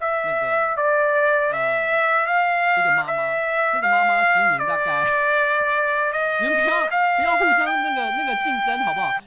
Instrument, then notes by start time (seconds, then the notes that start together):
trumpet
0.00 E5
0.76 D5
1.52 E5
2.26 F5
3.07 E5
3.81 F5
4.58 D5
6.12 D#5
6.90 F5
7.66 G5